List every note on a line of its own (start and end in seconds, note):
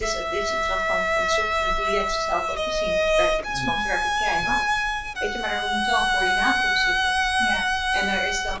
0.02 2.56 E5
2.56 3.42 D#5
3.44 5.15 G#5
5.15 8.58 F#5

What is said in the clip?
is, het is iets wat gewoon van ochtends, ik bedoel, je hebt ze zelf ook gezien. Dus bij de voedselbank, ze werken keihard. Weet je, maar er moet wel een coördinator op zitten. Ja. En er is dan